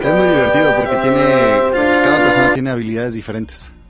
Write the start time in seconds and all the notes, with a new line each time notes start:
0.00 B3 G4 D5 G5
0.85 C4 C5 E5
1.72 D4 F4 F5
2.13 B4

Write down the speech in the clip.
Es muy divertido porque tiene, eh, cada persona tiene habilidades diferentes,